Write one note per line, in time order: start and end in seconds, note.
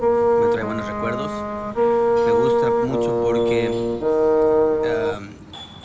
0.00 0.57 A#3
0.61 1.74 G#3
1.74 2.88 A#3
2.89 3.99 A#2
3.99 5.13 D#3